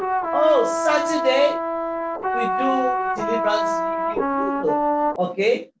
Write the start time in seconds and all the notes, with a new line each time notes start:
0.00 F#4
0.23 E4
2.23 F#4
3.18 E4
4.18 C#4
4.65 D4